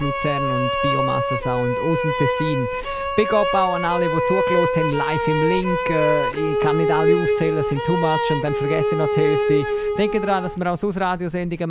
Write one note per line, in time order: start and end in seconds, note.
0.00 1.41 C#5
1.41 2.82 B4
2.84 3.89 C#5
3.89 4.92 B4
4.92 5.62 A#4
5.62 6.33 B4
6.34 7.75 G#4
7.75 8.44 A#4
8.44 10.56 G#4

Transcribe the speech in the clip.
Luzern und Biomassa Sound aus dem Tessin. Big Up auch an alle, die zugelost haben, live im Link. Äh, ich kann nicht alle aufzählen, sind too much und dann vergesse ich noch die Hälfte. Denke daran, dass wir auch sonst Radiosendungen